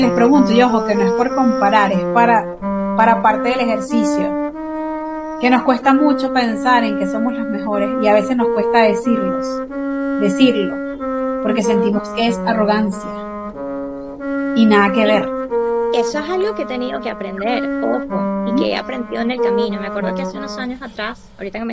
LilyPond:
\new Staff \with { instrumentName = "bassoon" } { \time 4/4 \tempo 4 = 93 f8 g8 a8 ais8 c'4 f4 | g4 c'4 d'4 dis'4~ | dis'4 c'4 cis'2 | c'4 ais4 c'4 cis'4~ |
cis'4 c'4 ais8 gis8 fis4 | gis4 cis4 cis'4 c'4 | ais4 gis2 cis'4 | g4 gis4 ais8 gis8 fis8 gis8 | }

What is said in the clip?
les pregunto, y ojo, que no es por comparar, es para, para parte del ejercicio, que nos cuesta mucho pensar en que somos las mejores y a veces nos cuesta decirlos, decirlo, porque sentimos que es arrogancia y nada que ver. Eso es algo que he tenido que aprender, ojo, y que he aprendido en el camino. Me acuerdo que hace unos años atrás, ahorita que me